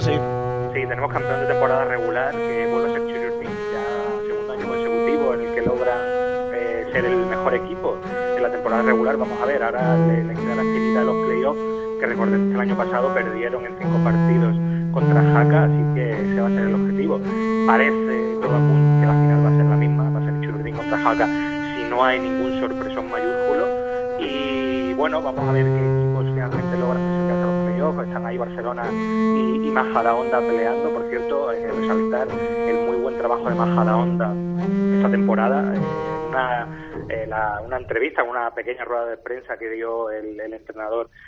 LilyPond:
\new Staff \with { instrumentName = "double bass" } { \time 4/4 \tempo 4 = 52 b,4 b4 ais4 gis4 | ais4 b4 fis4 b8 a8 | gis8 e8 a4. g8 fis4 | e4 d4 g4 a4 |
d2 d'4 c'4 | b4 c'4 c4 f4~ | f4 a4 ais4. a8 | ais4 f4 g4 dis4 | }